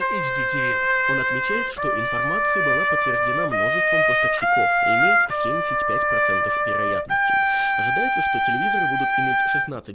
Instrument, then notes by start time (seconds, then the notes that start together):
trumpet
0.00 C5
1.76 D5
3.50 D#5
4.40 F5
5.29 D5
7.08 G5